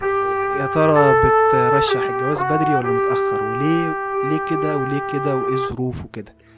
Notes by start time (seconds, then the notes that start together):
0.01 G4
0.95 A4
1.88 G4
2.37 F#4
2.84 G4